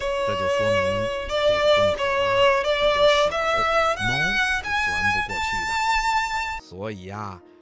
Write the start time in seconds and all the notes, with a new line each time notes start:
0.00 C#5
1.28 D5
1.98 C#5
2.63 D5
3.31 E5
3.96 F#5
4.64 G#5
5.28 A5